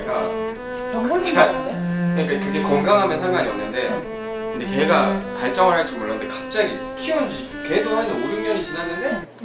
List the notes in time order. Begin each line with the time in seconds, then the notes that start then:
0.00 A3
0.55 B3
1.16 C4
1.71 F3
2.29 G3
2.87 C3
3.45 C4
3.74 B3
4.02 A3
4.64 G3
5.21 B3
5.74 C4
7.51 D4
8.06 E4
8.65 F4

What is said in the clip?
얘가 병 걸린 거 없는데? 그러니까 그게 건강하면 상관이 없는데 응. 근데 걔가 발정을 할줄 몰랐는데 갑자기 키운 지 걔도 한 5, 6년이 지났는데